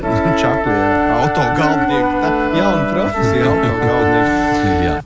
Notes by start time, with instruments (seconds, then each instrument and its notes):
0.00 bassoon C#4, clarinet E4, oboe A4, flute E5
0.62 clarinet D4, bassoon D4, flute F#5
1.57 bassoon C#4
1.88 bassoon B3, oboe B4
2.19 bassoon A3
2.49 bassoon G3, flute E5
3.13 bassoon A3, clarinet C#4, oboe A4
3.72 bassoon D3, clarinet D4, flute F#5